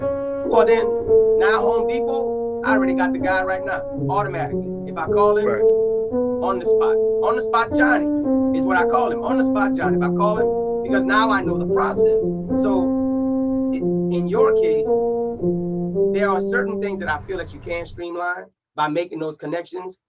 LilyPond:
\new Staff \with { instrumentName = "tuba" } { \time 4/4 \tempo 4 = 113 cis'4 ais4 a4 ais4~ | ais4 c'4 cis'4. cis8~ | cis8 fis4 gis4 a4 b8~ | b8 a2 d'4 c'8~ |
c'8 ais4 c'4 f4 ais8~ | ais8 c'4 f8 g8 a8 f8 c'8~ | c'2 f4 a4 | ais4 f4 g2 | }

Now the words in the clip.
well, then now Home Depot, I already got the guy right now automatically. If I call him Right. on the spot, on the spot, Johnny is what I call him on the spot, Johnny. If I call him because now I know the process. So in your case, there are certain things that I feel that you can streamline by making those connections